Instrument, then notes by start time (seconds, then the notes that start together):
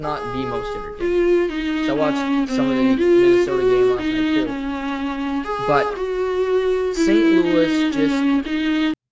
viola
0.02 G#4
1.00 F4
1.49 D#4
1.96 C#4
2.47 C4
2.97 F4
3.47 F#4
3.98 D#4
4.46 C#4
5.44 G#4
5.96 F#4
6.96 E4
7.44 D#4
7.91 C#4
8.45 D#4